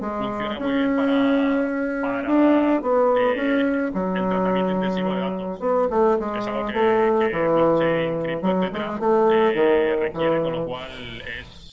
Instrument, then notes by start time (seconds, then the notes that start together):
bassoon
0.00 G#3
0.59 C#4
2.26 D4
2.82 B3
3.35 C#4
3.94 F#3
5.59 B3
5.90 A3
6.19 G#3
6.73 A3
7.32 E3
8.41 F#3
8.72 G#3
8.99 A3
9.53 D#3
10.13 E3